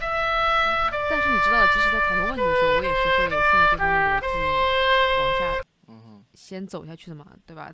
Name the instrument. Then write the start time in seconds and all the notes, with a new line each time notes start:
oboe
0.00 E5
0.92 D5
2.37 B4
2.82 C5
3.29 D5
3.78 G4
4.21 C5